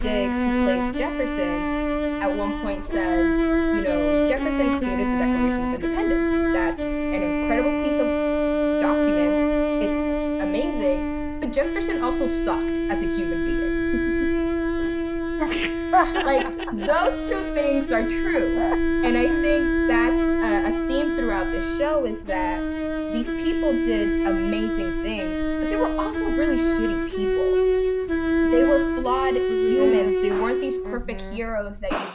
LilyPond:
\new Staff \with { instrumentName = "viola" } { \time 4/4 \tempo 4 = 62 b4 d'2 e'4 | d'8 cis'8 b4 e'4 d'4~ | d'1 | e'1~ |
e'4. dis'4 e'4.~ | e'2. dis'4 | e'2 dis'4 e'4 | fis'4 e'4 fis'2 | }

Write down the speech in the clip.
Diggs, who plays Jefferson, at one point says, you know, Jefferson created the Declaration of Independence. That's an incredible piece of document. It's amazing. But Jefferson also sucked as a human being. like those two things are true and i think that's a, a theme throughout this show is that these people did amazing things but they were also really shitty people they were flawed humans they weren't these perfect Mhm. heroes that you